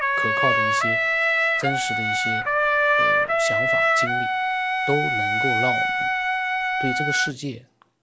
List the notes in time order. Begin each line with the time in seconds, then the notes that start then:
0.00 C#5
0.80 E5
1.63 F#5
2.45 D5
3.28 E5
4.07 F#5